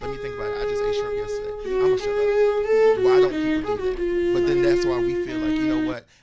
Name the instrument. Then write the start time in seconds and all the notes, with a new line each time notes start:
viola
0.01 G#4
1.65 F#4
1.99 G#4
2.64 A4
2.96 F#4
3.30 D#4
3.63 G#4
3.78 F#4
3.97 F4
5.28 D#4